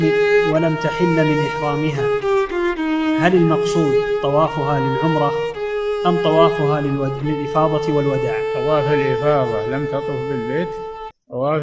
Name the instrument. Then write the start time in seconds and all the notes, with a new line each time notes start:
violin
0.00 G#4
0.55 A#4
1.95 G#4
2.21 G4
2.51 F4
2.76 D#4
3.35 G#4
4.46 A#4
5.54 G#4
7.24 A4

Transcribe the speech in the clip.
من ولم تحل من إحرامها. هل المقصود طوافها للعمرة أم طوافها للود... للإفاضة والوداع؟ طواف الإفاضة. لم تطوف بالبيت. طواف